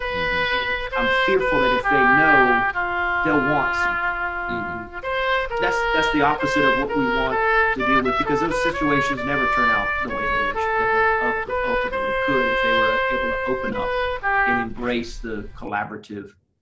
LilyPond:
\new Staff \with { instrumentName = "oboe" } { \time 4/4 \tempo 4 = 131 b'2 c''4 b'4 | g'2 f'2~ | f'2. c''4 | ais'2 c''4 ais'4 |
a'4 d''8 e''8 a'8 b'8 cis''4 | d''2 cis''4 a'4~ | a'4 b'4 c''2~ | c''2 b'4 g'4 | }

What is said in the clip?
Mm-hmm. And I'm fearful that if they know, they'll want something. Mm-hmm. That's that's the opposite of what we want to deal with because those situations never turn out the way that they sh- that, that ult- ultimately could if they were able to open up and embrace the collaborative